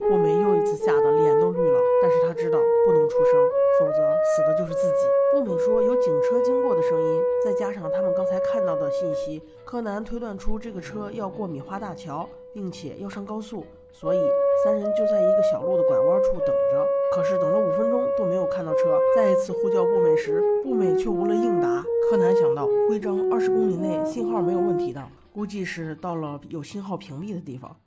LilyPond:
\new Staff \with { instrumentName = "horn" } { \time 4/4 \tempo 4 = 77 gis'4 a'4 b'4 ais'4 | b'8 cis''8 dis''4 cis''4 b'4~ | b'2 cis''2 | b'1~ |
b'2 cis''4 dis''4 | c''4 cis''2. | c''4 ais'4 gis'8 fis'8 f'4 | ais'4 gis'8 fis'4 dis'8 f'4 | }